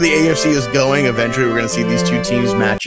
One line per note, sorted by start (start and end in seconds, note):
0.00 0.25 G3
0.00 1.68 G4
0.00 0.27 B4
0.00 1.12 D5
0.25 0.53 A3
0.25 0.55 C5
0.54 0.82 B3
0.54 1.42 D5
0.87 1.14 G3
1.14 1.70 C4
1.14 1.70 E5
1.43 2.25 C5
1.68 2.24 F3
1.68 2.25 A4
1.68 2.78 D5
2.24 2.78 G3
2.24 2.78 G4
2.24 2.78 B4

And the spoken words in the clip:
the AFC is going. Eventually, we're going to see these two teams match